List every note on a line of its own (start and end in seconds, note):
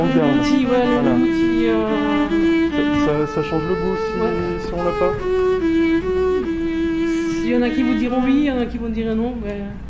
0.00 0.20 C4
0.20 0.62 D4
0.62 0.82 C4
0.82 1.02 D4
1.02 1.85 E4
1.88 2.29 D4
2.29 2.70 E4
2.70 3.11 D4
3.11 4.76 A4
4.78 5.19 G#4
5.19 5.60 F#4
5.60 6.01 E4
6.01 6.43 F#4
6.44 7.63 E4
7.63 8.04 D#4
8.07 8.49 B3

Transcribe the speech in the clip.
l'outil, ouais, Voilà. euh, ça, ça- ça change le goût si, Ouais. si on l'a pas Il y en a qui vous diront oui, il y en a qui vous diront non. Mais...